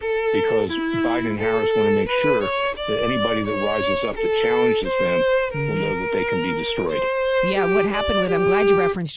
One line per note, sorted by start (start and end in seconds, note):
0.01 0.68 A4
0.68 1.37 E4
1.38 2.06 A4
2.06 2.40 B4
2.40 2.74 C#5
2.76 3.44 D5
3.44 4.13 C#5
4.15 4.84 A4
4.84 5.50 C5
5.50 6.88 A#4
6.90 7.55 C5
7.55 7.89 G4
7.93 8.26 D5
8.26 8.95 G4